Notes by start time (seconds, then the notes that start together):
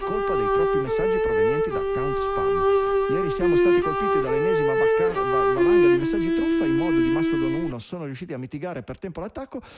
0.00 G4
0.86 A4
1.70 G4
3.40 F4
3.82 G4
4.27 A4
5.14 G4
5.56 F4
5.99 E4